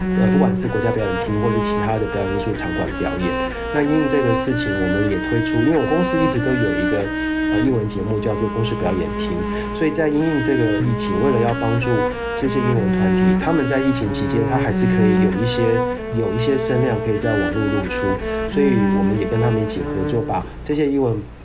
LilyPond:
\new Staff \with { instrumentName = "cello" } { \time 4/4 \tempo 4 = 94 fis4 b8 ais8 gis4 ais4 | dis'8 cis'8 c'8 ais8 c'4 d'4 | dis'4 c'4 d'4 dis'4 | gis1 |
dis'4 gis4 cis'8 b8 ais8 gis8 | fis4 cis'4 cis4 fis4 | b4 a2 d'8 cis'8 | b8 a8 g4 a4 d4 | }